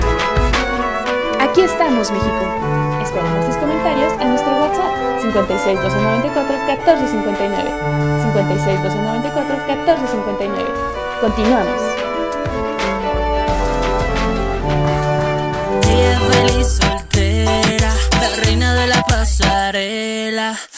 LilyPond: <<
  \new Staff \with { instrumentName = "violin" } { \time 4/4 \tempo 4 = 115 e''4 fis''8 e''8 d''4 e''8 d''8 | cis''4 b'2 c''4 | d''4 e''4. f''8 g''4 | a''4 fis''2.~ |
fis''1~ | fis''4 d''2. | cis''4 d''4 e''2 | d''2 b'4 g'4 | }
  \new Staff \with { instrumentName = "flute" } { \time 4/4 b'4 cis''4 b'2 | a'2 gis'4 a'4 | g'2 c''8 b'8 c''4 | a'1~ |
a'2. b'4 | cis''4 b'2. | a'2 b'4 a'8 g'8 | fis'2 g'4 d'4 | }
  \new Staff \with { instrumentName = "trombone" } { \time 4/4 gis'4 fis'2 e'4~ | e'4 fis'4 e'2 | d'4 c'8 b8 c'8 d'8 e'4~ | e'4 d'2.~ |
d'1 | cis'4 fis'2 e'4~ | e'4 d'2 cis'4 | d'2. b4 | }
  \new Staff \with { instrumentName = "double bass" } { \time 4/4 gis4 ais4 b8 a8 gis4 | a4 d4 e4 a4 | b4 c'2 c4 | cis'4 d'2 d4~ |
d2 d'4 b4 | ais4 b4. a8 gis4 | a8 g8 fis4 gis4 a4 | d2 g4 g,4 | }
>>